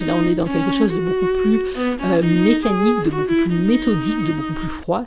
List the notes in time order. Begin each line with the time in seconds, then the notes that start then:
0.00 D#4
0.46 C#4
0.88 F#4
1.75 B3
1.98 C#4
2.21 D#4
2.62 G#4
3.11 F#4
3.28 E4
3.49 D#4